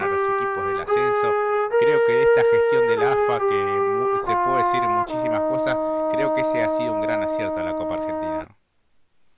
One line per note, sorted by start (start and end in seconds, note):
0.00 0.83 G4
0.87 1.71 G#4
1.71 2.97 A#4
2.97 3.38 G#4
3.38 4.23 G4
4.25 5.07 F4
5.07 8.44 D#4